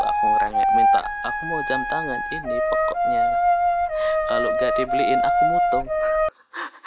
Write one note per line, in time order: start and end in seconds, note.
0.00 0.48 G#5
0.52 1.01 G5
1.02 2.44 G#5
2.44 2.92 D#5
2.93 3.88 F5
3.88 4.85 D#5
4.86 5.83 F5
5.86 6.29 D#5